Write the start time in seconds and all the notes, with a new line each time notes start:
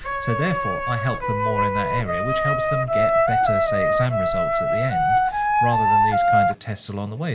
0.04 C#5
1.20 B4
2.05 D#5
2.87 E5
3.27 F#5
3.45 E5
3.66 D#5
4.09 E5
4.89 F#5
5.31 G#5
5.71 A5
6.11 F5